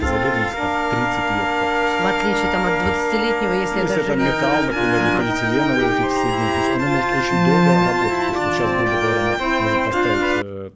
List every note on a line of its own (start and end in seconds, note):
0.00 0.52 C4
0.00 0.52 F4
0.00 0.53 A4
0.00 4.18 F5
0.53 4.17 A#3
0.53 4.16 D4
0.53 6.01 A#4
4.16 4.68 D#4
4.16 4.69 D#4
4.16 4.70 G5
4.70 5.24 D4
4.70 5.23 F4
4.70 5.19 G#5
5.19 6.28 D#4
5.19 5.73 D#4
5.19 6.11 G5
5.73 6.77 G4
6.01 8.34 C5
6.14 6.78 A#5
6.30 6.80 E4
6.78 9.38 F4
6.78 7.31 F4
6.78 8.86 A5
7.31 7.83 F3
7.84 8.09 F4
8.09 8.35 E4
8.34 8.60 D4
8.34 9.38 D5
8.60 8.86 C4
8.86 9.39 A#3
8.86 9.90 G5
9.38 9.91 C4
9.38 9.90 E4
9.38 10.18 C5
9.90 10.42 D4
9.90 10.42 F4
9.90 10.42 F5
10.21 10.42 B4